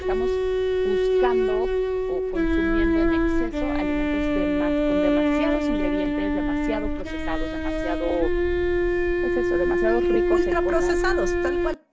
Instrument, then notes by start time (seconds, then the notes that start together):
viola
0.00 F#4
2.34 E4
3.51 D4
7.04 D#4
8.21 F4